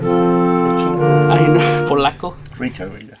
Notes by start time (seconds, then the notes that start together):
0.00 F3 C4 F4 A4
0.97 D3 A#3 A#4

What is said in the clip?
Pinche nombre. ay no, polaco, Richard, güey.